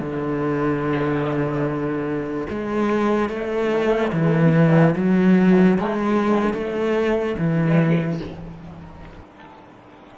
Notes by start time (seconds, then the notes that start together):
0.00 D3
2.49 G#3
3.29 A3
4.12 E3
4.95 F#3
5.78 G#3
6.53 A3
7.38 E3